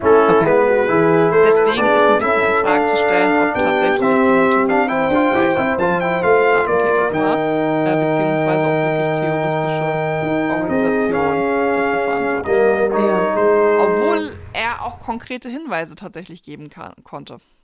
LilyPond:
<<
  \new Staff \with { instrumentName = "trumpet" } { \time 4/4 \tempo 4 = 135 a'4 b'2 c''8 b'16 c''16 | d''4 e''4 f''2 | g''4 e''4. f''8 g''4~ | g''4 a''8 g''8 f''4 d''4 |
g''1~ | g''1 | dis''4 f''2. | dis''4 cis''4 c''2 | }
  \new Staff \with { instrumentName = "horn" } { \time 4/4 e'4. fis'8 gis'4 a'4 | gis'4 a'2. | g'2. c''4~ | c''2. ais'4~ |
ais'1~ | ais'1 | gis'1 | ais'2 gis'2 | }
  \new Staff \with { instrumentName = "trombone" } { \time 4/4 cis'4 b4 e'2 | d'4 e'4 d'2~ | d'4 c'4. d'8 e'8 f'8 | g'8 e'8 f'8 e'8 f'2 |
dis'1~ | dis'1~ | dis'4 cis'2. | ais4 dis'2. | }
  \new Staff \with { instrumentName = "tuba" } { \time 4/4 a4 gis4 e4 a4 | b4 cis'4 d'2 | b4 c'2~ c'8 d'8 | e'8 c'8 f4 a4 ais4 |
dis1~ | dis2. dis'4 | c'4 cis'2. | g2 gis2 | }
>>